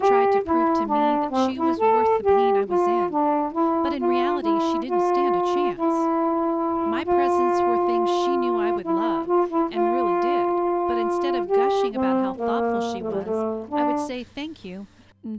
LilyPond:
\new Staff \with { instrumentName = "saxophone" } { \time 4/4 \tempo 4 = 136 g'4 e'4 d'4 c'8 e'8 | a'4 g'4 f'4 d'4 | e'4 f'4 e'4 f'4~ | f'4 e'2. |
f'1 | e'4 f'8 e'8 f'2~ | f'2 g'4 c'4 | ais4. a16 g16 a4 d'4 | }